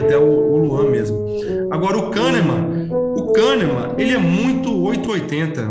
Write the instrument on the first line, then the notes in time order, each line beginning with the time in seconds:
tuba
0.00 A3
0.72 G#3
1.46 F#3
2.17 E3
2.90 B3
3.25 A3
3.63 B3
3.96 C4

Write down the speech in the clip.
até o, o Luan mesmo. Agora, o Kahneman, o Kahneman, ele é muito 880.